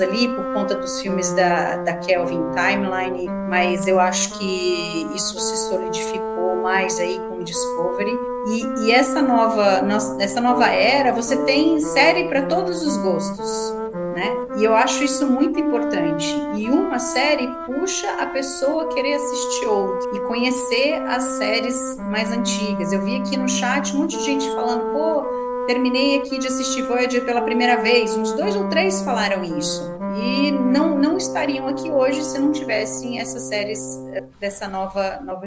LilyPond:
\new Staff \with { instrumentName = "bassoon" } { \time 4/4 \tempo 4 = 56 c'4 f4 c4 g4 | gis4 a2 b4 | c'4 c8. d16 c8 d8 e8 f8 | g8 a8 f16 b16 c'4 d'4 e'8~ |
e'8 f'4 b2 c'8~ | c'8 g2 a4 b8~ | b8 c'4 a4 g4 f8 | g4 c2. | }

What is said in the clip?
ali por conta dos filmes da, da Kelvin Timeline, mas eu acho que isso se solidificou mais aí com Discovery. E, e essa, nova, essa nova era, você tem série para todos os gostos. Né? E eu acho isso muito importante. E uma série puxa a pessoa a querer assistir outra e conhecer as séries mais antigas. Eu vi aqui no chat um monte de gente falando, pô, terminei aqui de assistir Voyager pela primeira vez. Uns dois ou três falaram isso. E não, não estariam aqui hoje se não tivessem essas séries eh, dessa nova, nova